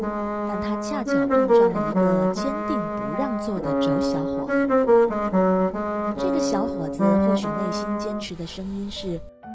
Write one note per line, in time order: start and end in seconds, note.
0.00 1.05 G#3
1.05 1.26 C#4
1.29 1.47 C4
1.47 1.68 A#3
1.74 1.93 G#3
1.93 2.35 F#3
2.35 3.61 G#3
3.62 4.46 C#3
4.47 4.68 C#4
4.68 4.86 C4
4.86 5.07 A#3
5.09 5.30 G#3
5.31 5.72 F#3
5.72 6.14 G#3
6.14 6.98 C#3
6.98 7.40 G3
7.41 8.26 G#3